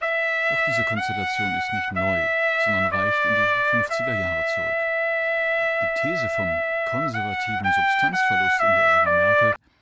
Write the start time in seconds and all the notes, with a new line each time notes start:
0.01 E5
0.95 F#5
1.95 E5
2.91 D5
3.89 E5
7.13 F#5
7.63 G5
8.12 F#5
8.59 E5
9.05 D5